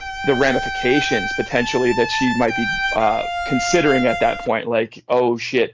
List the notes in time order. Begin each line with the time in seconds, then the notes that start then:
0.00 G5
1.51 A5
2.48 G5
2.99 F5